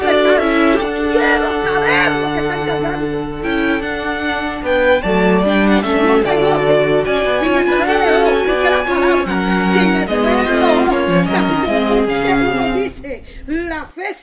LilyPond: <<
  \new Staff \with { instrumentName = "violin" } { \time 4/4 \tempo 4 = 149 d''4 e''4 fis''2~ | fis''1~ | fis''8 g''4 fis''2 g''8~ | g''8 a''4 g''8 fis''8 e''4 d''8~ |
d''4. gis''2 fis''8~ | fis''8 gis''2~ gis''8 fis''4~ | fis''4 dis''2 cis''4 | dis''2 f''2 | }
  \new Staff \with { instrumentName = "violin" } { \time 4/4 a'1~ | a'1~ | a'2.~ a'8 b'8~ | b'8 d''2 a'4.~ |
a'4. d''4 cis''8 b'8 a'8~ | a'4 d''4 cis''4 ais'4~ | ais'4 gis'8 fis'8 f'2 | ais'4 gis'2. | }
  \new Staff \with { instrumentName = "viola" } { \time 4/4 fis'4 e'4 d'2~ | d'1~ | d'8 e'4 d'2~ d'8~ | d'8 a4 d'4 cis'4 fis'8~ |
fis'2~ fis'8 f'4 fis'8~ | fis'2 f'4 cis'4~ | cis'4 b4 c'4 cis'4~ | cis'4 c'4 cis'4 c'4 | }
  \new Staff \with { instrumentName = "cello" } { \time 4/4 d'4 cis'4 d'2 | d1~ | d8 cis'4 d'2 b8~ | b8 fis4 g4 a4 d8~ |
d4. cis'8 b8 cis'8 d'4 | cis'4 b4 cis'4 fis4~ | fis4 gis4 a4 ais8 f8 | fis8 dis8 gis4 cis2 | }
>>